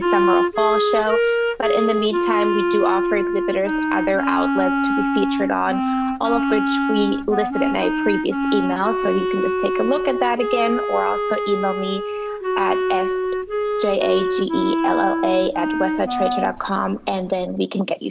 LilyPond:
\new Staff \with { instrumentName = "clarinet" } { \time 4/4 \tempo 4 = 116 f'4 gis'4 ais'4 gis'4 | f'2. dis'4 | cis'2. c'4 | cis'2 b8 cis'8 dis'4 |
cis'4 fis'2. | gis'1 | fis'2 gis'4 fis'4 | e'2 dis'4 b4 | }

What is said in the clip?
summer or fall show. But in the meantime, we do offer exhibitors other outlets to be featured on, all of which we listed in a previous email. So you can just take a look at that again or also email me at s J A G E L L A at westsidetrader.com, and then we can get you